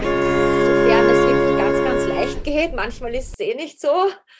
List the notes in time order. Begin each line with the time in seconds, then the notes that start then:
0.00 C#3 G#3 F4 C#5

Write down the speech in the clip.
sofern es wirklich ganz, ganz leicht geht. Manchmal ist es eh nicht so.